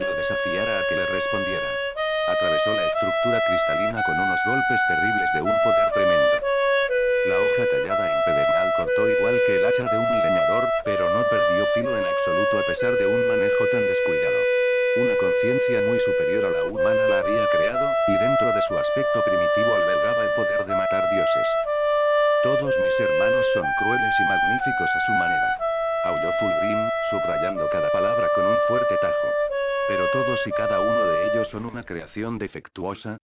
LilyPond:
\new Staff \with { instrumentName = "clarinet" } { \time 4/4 \tempo 4 = 61 cis''2 dis''4 e''4 | fis''4. e''8 d''8 cis''8 b'4 | e''4 b'4 e''4 d''4 | cis''4 b'2.~ |
b'4 c''8 d''8 e''4 d''4~ | d''4 e''4 d''4 c''4 | g''4 fis''4 e''2 | d''2 cis''4 d''4 | }